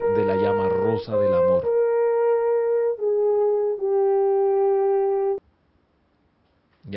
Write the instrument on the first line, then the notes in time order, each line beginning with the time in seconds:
horn
0.00 A#4
1.10 C5
1.63 A#4
2.98 G#4
3.78 G4